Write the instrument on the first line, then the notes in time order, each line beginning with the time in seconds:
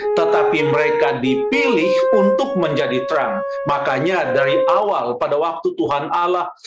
horn
0.00 G#4
0.57 A#4
1.23 G#4
1.52 A#4
1.80 C5
2.40 C#5
4.23 C5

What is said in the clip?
Tetapi mereka dipilih untuk menjadi terang. Makanya dari awal pada waktu Tuhan Allah